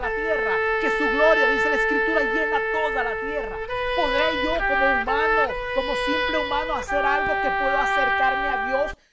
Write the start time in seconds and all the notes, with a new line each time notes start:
0.02 A4
3.68 B4
4.58 G4
5.06 A4
5.48 B4
6.87 G4